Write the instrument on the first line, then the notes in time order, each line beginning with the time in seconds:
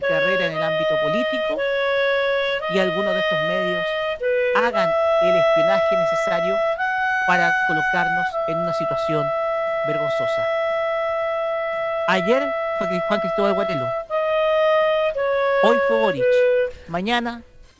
clarinet
0.01 C#5
0.52 D#5
1.56 C#5
2.60 D#5
4.20 B4
4.71 E5
6.77 F#5
8.31 E5
14.09 D#5
15.14 C#5
16.17 B4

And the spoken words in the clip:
carrera en el ámbito político y algunos de estos medios hagan el espionaje necesario para colocarnos en una situación vergonzosa. Ayer fue Juan Cristóbal Guarelo. Hoy fue Boric. Mañana